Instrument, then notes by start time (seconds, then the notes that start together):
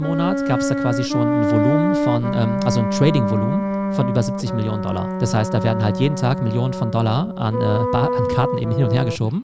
bassoon
0.00 C#4
1.09 D4
2.21 G3
4.43 F#3
7.49 B3
8.61 E3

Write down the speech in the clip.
Monat gab es da quasi schon ein Volumen von, ähm, also ein Trading-Volumen von über 70 Millionen Dollar. Das heißt, da werden halt jeden Tag Millionen von Dollar an, äh, an Karten eben hin und her geschoben.